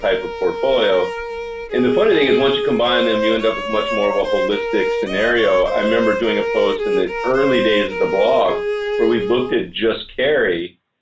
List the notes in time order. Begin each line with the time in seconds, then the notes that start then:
0.00 A#4
1.69 G#4
2.84 C5
3.39 C#5
4.23 C5
4.50 A#4
5.06 D#5
5.36 C#5
5.66 C5
6.22 A#4
6.78 G#4
7.07 A#4
7.33 C5
7.88 A#4
8.46 G#4